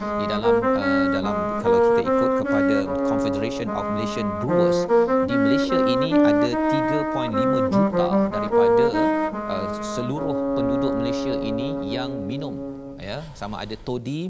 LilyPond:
\new Staff \with { instrumentName = "bassoon" } { \time 4/4 \tempo 4 = 148 gis4 ais8 c'8 cis'4 gis4 | ais4 c'4 cis'4 cis4~ | cis4 gis2 f4 | ais8 c'8 cis'4 c'4 d'4 |
dis'2 c'4 g8 f8 | g8 gis8 ais4 dis'4 gis4~ | gis4 cis2.~ | cis1 | }